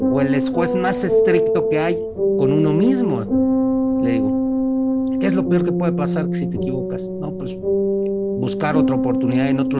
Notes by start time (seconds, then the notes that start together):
0.00 C4
0.53 B3
1.06 A3
2.16 G3
3.29 C4
5.44 F3
6.56 F#3
7.62 G3
8.71 C4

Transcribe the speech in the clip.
o el juez más estricto que hay con uno mismo. Le digo, ¿qué es lo peor que puede pasar si te equivocas? No, pues buscar otra oportunidad en otro